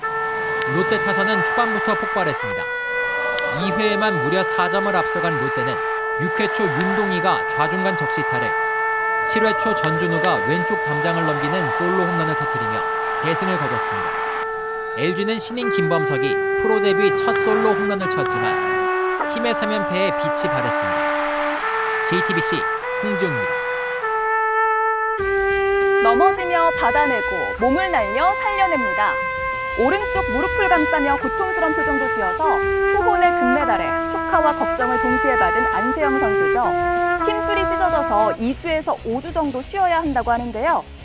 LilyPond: \new Staff \with { instrumentName = "trumpet" } { \time 4/4 \tempo 4 = 50 a'2 b'4 a'4~ | a'1~ | a'1~ | a'4 g'2 fis'4 |
d'2 a'4 b'4 | a'4 g'4 b'4 c''4~ | c''4 b'4 a'4 g'8 f'8 | e'4 a'4 g'8 f'8 e'4 | }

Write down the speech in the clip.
롯데 타선은 초반부터 폭발했습니다. 2회에만 무려 4점을 앞서간 롯데는 6회 초 윤동희가 좌중간 적시 타를 7회 초 전준우가 왼쪽 담장을 넘기는 솔로 홈런을 터뜨리며 대승을 거뒀습니다. LG는 신인 김범석이 프로 데뷔 첫 솔로 홈런을 쳤지만 팀의 3연패에 빛이 발했습니다. JTBC 홍지용입니다. 넘어지며 받아내고 몸을 날려 살려냅니다. 오른쪽 무릎을 감싸며 고통스러운 표정도 지어서 투혼의 금메달에 축하와 걱정을 동시에 받은 안세영 선수죠. 힘줄이 찢어져서 2주에서 5주 정도 쉬어야 한다고 하는데요.